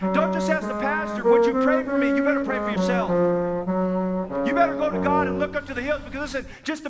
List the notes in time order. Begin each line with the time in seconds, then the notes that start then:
0.00 F#3
0.60 G#3
1.22 A#3
1.51 C4
1.85 C#4
2.45 G#3
2.75 F#3
3.06 F3
3.65 F#3
4.28 C#3
4.90 F#2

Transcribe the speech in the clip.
Don't just ask the pastor, would you pray for me? You better pray for yourself. You better go to God and look up to the hills because listen, just the